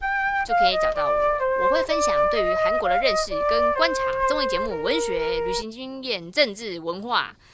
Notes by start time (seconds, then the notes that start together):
0.01 G5
0.48 F5
0.71 D#5
0.95 D5
1.39 C5
1.87 D5
2.35 D#5
2.83 F5
3.02 D#5
3.30 D5
3.75 C5
4.69 A#4